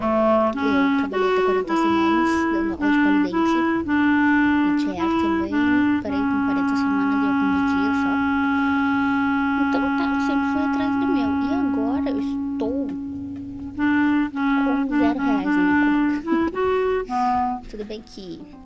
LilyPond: \new Staff \with { instrumentName = "clarinet" } { \time 4/4 \tempo 4 = 109 a4 cis'4 fis'4 e'4~ | e'4 d'4 e'4 d'4~ | d'4 e'4 d'4 cis'4~ | cis'1~ |
cis'1~ | cis'1~ | cis'4 d'4 cis'4 d'8 cis'8 | d'4. e'8 fis'4 b4 | }